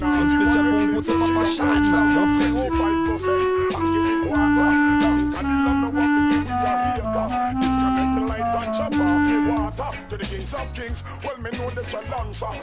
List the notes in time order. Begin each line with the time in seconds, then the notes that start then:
0.00 D4
1.03 E4
1.56 D4
2.66 E4
3.19 F#4
3.76 E4
4.28 D4
5.39 C#4
5.90 D4
6.45 B3
7.00 A3
7.27 B3
7.51 C4
8.36 A#3
8.62 A3
8.88 D4